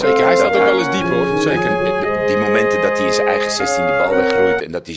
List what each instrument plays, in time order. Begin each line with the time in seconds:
0.00 tuba A3, trombone C4, horn C5, trumpet F5
0.48 tuba A#3, trombone C#4, horn A#4
0.79 trumpet F#5
1.00 tuba F3, horn G#4, trumpet G#5
1.30 tuba D#3
1.50 tuba F3, trombone G#4, horn C#5
1.79 tuba F#3
2.03 tuba G#3, horn C5, trumpet D#5
3.57 tuba C#4, horn C#5, trumpet F5
4.08 tuba C4, trombone A#4, trumpet F#5
4.34 tuba A#3